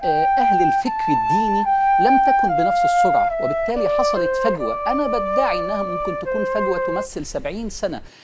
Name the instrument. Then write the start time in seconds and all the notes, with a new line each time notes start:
flute
0.00 G5
0.84 A5
1.65 G5
2.48 F5
3.29 E5
3.74 D5
4.15 C5
4.58 D5
6.25 C5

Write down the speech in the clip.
أهل الفكر الديني لم تكن بنفس السرعة وبالتالي حصلت فجوة. أنا بدعي أنها ممكن تكون فجوة تمثل سبعين سنة